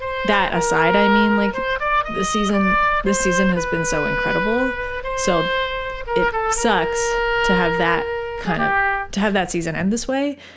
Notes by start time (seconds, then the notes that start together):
0.00 C5
0.53 A#4
1.54 C5
1.79 D5
2.04 D#5
2.52 D5
3.05 C5
3.55 B4
5.03 C5
6.06 A#4
6.32 A4
6.56 A#4
8.45 G#4
8.57 G4